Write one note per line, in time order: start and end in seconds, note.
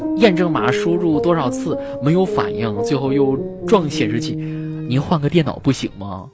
0.00 0.56 D#4
0.56 1.11 G#3
1.12 1.40 A#3
1.40 1.67 C4
1.69 2.25 C#4
2.25 2.75 G#3
2.75 3.03 A#3
3.06 3.33 G#3
3.37 3.61 F#3
3.61 3.88 F3
3.88 4.99 D#3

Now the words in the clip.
验证码输入多少次没有反应，最后又撞显示器，您换个电脑不行吗？